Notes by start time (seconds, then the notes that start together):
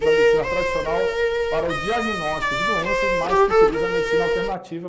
0.01 A#4
0.43 C5
0.85 A#4
1.69 D#5
2.41 D5
2.85 C5
3.29 G4
3.50 A4
3.73 A#4